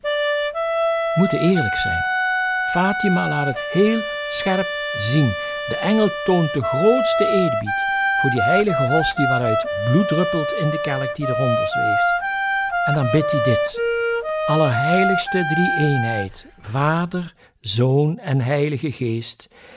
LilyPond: \new Staff \with { instrumentName = "clarinet" } { \time 4/4 \tempo 4 = 118 d''4 e''2 fis''4~ | fis''2. d''4~ | d''1~ | d''4 e''2 g''4~ |
g''8 f''8 e''8 f''16 g''16 f''8 e''8 d''4~ | d''2 dis''4 f''4 | g''4 f''8 dis''8 d''4 ais'4 | dis''4 f''4 g''2 | }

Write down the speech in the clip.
Moeten eerlijk zijn. Fatima laat het heel scherp zien. De engel toont de grootste eerbied voor die heilige hostie waaruit bloed druppelt in de kelk die eronder zweeft. En dan bidt hij dit. Allerheiligste drie-eenheid, Vader, Zoon en Heilige Geest,